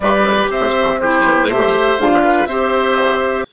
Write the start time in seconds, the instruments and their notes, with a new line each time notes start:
0.00 bassoon G3, clarinet G4, oboe B4, flute D5
0.50 bassoon C4, oboe C5, flute E5
0.99 clarinet E4, oboe G4, flute C5
1.23 bassoon B3
1.48 bassoon A3, clarinet G4, oboe C5, flute E5
1.98 bassoon D4, clarinet F4, flute F5
2.23 oboe B4
2.46 bassoon C4, clarinet G4, oboe C5, flute E5